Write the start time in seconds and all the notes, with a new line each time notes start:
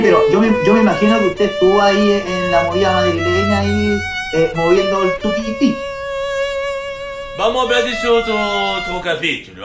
0.00 A4
0.46 B4
0.89 C#5
1.36 D5
2.25 C#5
2.71 D5
3.17 E5
3.63 F#5
4.55 E5
4.77 D5
4.96 C#5
5.20 D5
5.41 C#5
7.65 D5
7.90 E5
8.12 F5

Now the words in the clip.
pero yo me, yo me imagino que usted estuvo ahí en la movida madrileña ahí eh, moviendo el tuki-tiki. Vamos a hablar de eso otro, otro capítulo.